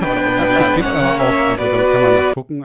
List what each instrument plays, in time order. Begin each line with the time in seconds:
0.00 cello B3, viola D4, violin B4 G5
0.80 cello A#3, viola C#4, violin C#5 F#5
1.18 violin E5
1.57 cello B3, viola F#4, violin B4 D5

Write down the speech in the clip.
oder aus dem Glas. es gibt aber auch, also da kann man nachgucken,